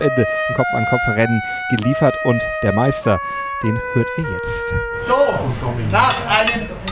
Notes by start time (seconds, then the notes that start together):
0.00 D#5
0.58 F5
1.20 F#5
1.82 D#5
3.02 C#5
3.62 B4
4.23 A#4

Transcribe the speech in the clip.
Ende ein Kopf-an-Kopf-Rennen geliefert und der Meister, den hört ihr jetzt. So, nach einem